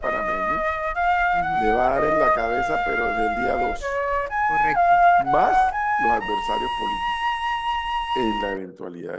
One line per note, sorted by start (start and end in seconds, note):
0.01 0.94 D#5
0.94 1.42 F5
1.42 1.89 F#5
1.94 2.37 D#5
2.37 3.79 F5
3.80 4.28 C#5
4.29 4.75 G#5
4.75 5.22 F5
5.23 5.71 F#5
5.71 6.19 G#5
6.19 8.57 A#5